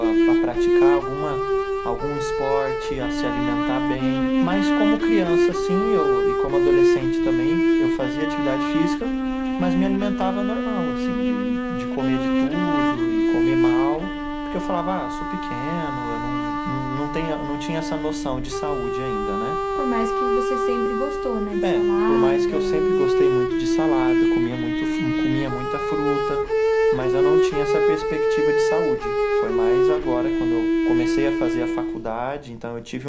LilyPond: \new Staff \with { instrumentName = "viola" } { \time 4/4 \tempo 4 = 60 e'8 f'8 g'4 a'4 d'4 | c'8 d'8 e'16 f'16 g'4 f'8 e'4 | d'4 c'4 b2 | c'8 d'8 e'4 d'2~ |
d'2~ d'8 g'4.~ | g'4. f'4 fis'4 e'8~ | e'8 dis'4 gis'4 a'8 fis'8 gis'8 | a'4 gis'8 fis'8 e'2 | }